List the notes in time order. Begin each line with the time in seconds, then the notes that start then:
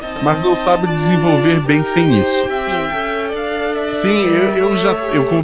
0.00 C4 D#4 D#5 A5
0.82 D4 F4 D5
1.63 D#4 G4 A#4 G5
2.09 C5
2.48 C4 E5
2.91 C#4 A4
3.28 D4 D5
3.35 F5
3.74 E5
4.16 G3 A#4
4.58 A3 A4 C#5
5.00 G4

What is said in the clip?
só. Mas não sabe desenvolver bem sem isso. Sim. Sim, eu, eu já. Eu, como